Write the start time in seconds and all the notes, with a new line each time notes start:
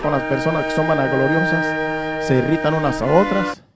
0.00 D#4 A#4 G5
1.06 D#3
2.52 D#4
3.02 D4 F4 B4 F5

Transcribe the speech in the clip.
con las personas que son vanagloriosas? Se irritan unas a otras